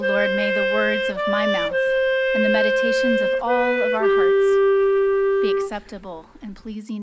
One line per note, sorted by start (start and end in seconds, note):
0.00 1.14 C5
1.15 1.70 D5
1.70 3.42 C5
3.46 4.00 B4
4.00 5.71 G4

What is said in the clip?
Lord, may the words of my mouth and the meditations of all of our hearts be acceptable and pleasing